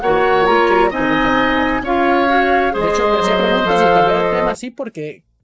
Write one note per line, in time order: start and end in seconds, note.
0.00 0.91 A#3
0.00 0.46 F#4
0.00 0.90 C#5
0.00 0.45 F#5
0.45 0.91 F4
0.45 0.91 A#5
0.90 1.81 C4
0.90 1.82 D#4
0.90 1.81 D#5
0.90 1.84 G#5
1.81 2.72 C#4
1.81 2.28 F4
1.81 2.73 C#5
1.81 2.76 F5
2.28 2.71 F#4
2.71 3.19 G#3
2.71 3.62 G#4
2.71 4.55 C5
2.77 3.68 D#5
3.20 3.64 F#3
3.64 4.55 F3
3.64 4.55 A4
3.64 4.09 F5
4.09 4.54 D#5